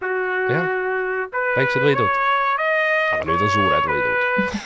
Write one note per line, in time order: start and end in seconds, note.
0.01 1.30 F#4
1.32 1.93 B4
1.93 2.57 C#5
2.57 3.22 D#5
3.26 3.87 C#5
3.87 4.51 B4